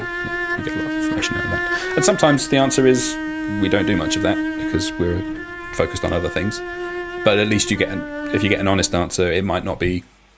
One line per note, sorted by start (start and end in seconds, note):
0.00 0.58 F4
0.58 1.17 D#4
1.22 1.80 F4
1.80 2.09 F#4
2.11 2.38 F4
2.38 5.35 D#4
5.36 7.73 F4
7.75 8.94 D4